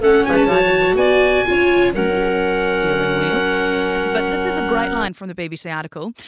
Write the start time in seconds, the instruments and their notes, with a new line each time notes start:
0.00 tuba A3, viola C#4, clarinet A4, oboe F#5
0.25 tuba G#3, clarinet B4, oboe G#5
0.35 oboe A5
0.47 tuba F#3, viola F#4, clarinet C#5
0.95 tuba B3, clarinet D5, oboe G#5
1.45 tuba C#4, viola F4, clarinet C#5
1.93 tuba F#3, viola C#4, clarinet A#4, oboe F#5